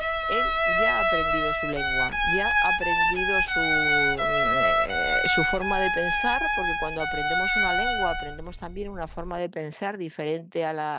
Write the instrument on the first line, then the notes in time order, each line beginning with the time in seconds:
violin
0.00 E5
1.75 F#5
2.12 G#5
2.80 A5
3.15 G#5
3.47 F#5
4.17 E5
4.89 F#5
5.61 G#5
6.98 F#5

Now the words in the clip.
él ya ha aprendido su lengua, ya ha aprendido su, mm, eh, su, forma de pensar, porque cuando aprendemos una lengua aprendemos también una forma de pensar diferente a la,